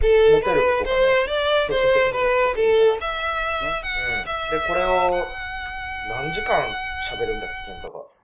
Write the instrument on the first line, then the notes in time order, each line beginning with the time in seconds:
violin
0.02 A4
0.42 B4
0.84 C5
1.27 D5
1.70 C5
2.12 B4
2.56 A4
3.00 E5
3.82 F#5
4.26 E5
5.11 F#5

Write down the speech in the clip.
持てるとこがね、精神的にもすごくいいんじゃないかそうですね。な。うん。で、これを、何時間喋るんだっけ、ケンタが？